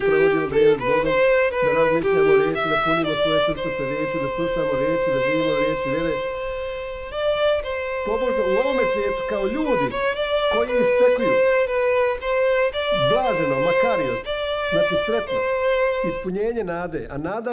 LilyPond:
\new Staff \with { instrumentName = "violin" } { \time 4/4 \tempo 4 = 118 g'4 a'8 b'8 c''4 b'4 | g'4 e''4 d''4 c''4~ | c''1~ | c''2 d''4 c''4~ |
c''2. b'8 cis''8 | d''4 b'4 c''4 b'4 | c''4 d''4 c''2 | d''2 c''2 | }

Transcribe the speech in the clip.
provodimo vrijeme s Bogom, da razmišljamo o riječi, da punimo svoje srce sa riječi, da slušamo riječi, da živimo od riječi vjere. Pobožno u ovome svijetu kao ljudi koji iščekuju blaženo, makarios, znači sretno, ispunjenje nade, a nada